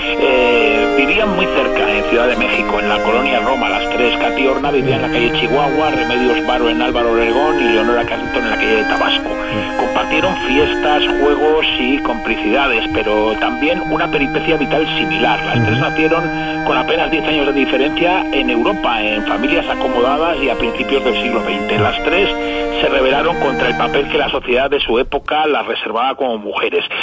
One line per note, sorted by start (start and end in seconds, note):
0.00 1.15 A#3
0.00 1.15 D4
0.00 0.58 A#4
0.00 1.16 F5
0.58 1.16 G#4
1.15 1.75 C4
1.15 3.46 D#4
1.15 2.31 G4
1.15 2.31 D#5
1.75 2.32 A#3
2.31 3.47 G#3
2.31 3.47 C5
2.31 4.61 F5
3.47 4.64 A#3
3.47 4.62 D4
3.47 9.25 A#4
4.63 5.80 D#3
4.63 6.94 D#4
4.63 6.94 G5
5.81 6.94 D#4
6.94 8.09 D4
6.94 8.09 F4
6.94 8.10 G#5
8.10 9.25 C#4
8.10 10.39 D#4
8.10 9.23 G5
9.23 10.40 C4
9.23 10.40 C5
9.23 11.53 G#5
10.39 11.56 D4
10.39 11.54 F4
10.39 19.62 A#4
11.56 21.94 D#4
11.56 13.85 D#4
11.56 20.77 G5
13.85 17.31 D#3
17.33 19.06 D#4
19.08 19.63 D4
19.62 20.19 C4
19.62 21.93 C5
20.19 20.76 A#3
20.77 21.94 G#3
20.77 23.08 F5
21.94 23.09 A#3
21.94 23.09 D4
21.94 24.26 A#4
23.08 24.26 D#3
23.08 24.25 A#3
23.08 24.24 G5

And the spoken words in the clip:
Eh, vivían muy cerca, en Ciudad de México, en la colonia Roma, las tres. Katy Horna vivía en la calle Chihuahua, Remedios Varo en Álvaro Obregón y Leonora Carrington en la calle de Tabasco. Compartieron fiestas, juegos y complicidades, pero también una peripecia vital similar. Las tres nacieron con apenas 10 años de diferencia en Europa, en familias acomodadas y a principios del siglo XX. Las tres se rebelaron contra el papel que la sociedad de su época las reservaba como mujeres.